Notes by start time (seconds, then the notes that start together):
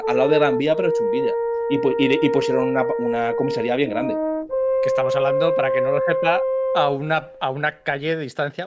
0.00 A4
0.66 A#4
3.83 D#4
4.49 C5